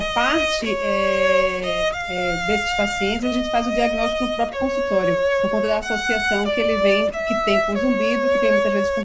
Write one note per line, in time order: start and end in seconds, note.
0.00 0.62 D#5
0.65 1.62 C#5
1.63 1.92 D#5
1.92 3.21 F5
3.22 4.51 D#5
4.52 5.81 C#5
5.81 6.45 F#5
6.45 7.09 D5
7.13 7.74 E5
7.74 9.03 C#5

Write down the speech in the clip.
parte é, é, desses pacientes a gente faz o diagnóstico no próprio consultório, por conta da associação que ele vem, que tem com o zumbido, que tem muitas vezes com